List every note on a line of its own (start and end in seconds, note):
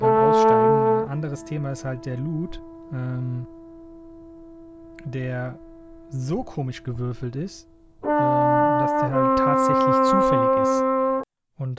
0.00 1.06 A3
1.06 8.02 E4
8.04 9.10 D4
9.10 11.24 C4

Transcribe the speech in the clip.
dann aussteigen. Anderes Thema ist halt der Loot, ähm, der so komisch gewürfelt ist, ähm, dass der halt tatsächlich zufällig ist. Und